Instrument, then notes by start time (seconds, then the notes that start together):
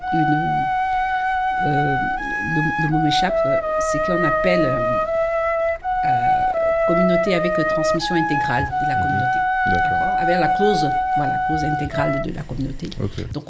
flute
0.00 F#5
2.17 G#5
2.90 F#5
3.27 E5
3.61 D#5
5.05 E5
5.81 F#5
6.53 E5
7.25 D#5
7.99 G#5
8.68 F#5
11.90 E5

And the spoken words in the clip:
une. euh, le, le mot m'échappe, c'est qu'on appelle euh, euh, communauté avec transmission intégrale de la communauté. D'accord. Avec la clause, voilà, clause intégrale de la communauté. Donc